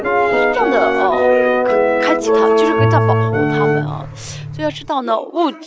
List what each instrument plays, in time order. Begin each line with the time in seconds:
0.00 tuba C#4, trombone F4, horn G#4, trumpet F5
0.31 tuba B3, trombone D#4
0.54 tuba A#3, trombone C#4, horn F#4, trumpet F#5
1.11 tuba B3, trombone B3, trumpet D#5
1.66 tuba G#3, horn E4, trumpet E5
2.21 trombone A3, tuba A3, trumpet C#5
2.77 tuba A2
3.32 tuba D3, horn A4, trumpet F#5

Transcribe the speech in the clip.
这样的哦，开开启他，就是在保护他们啊。所以要知道呢，物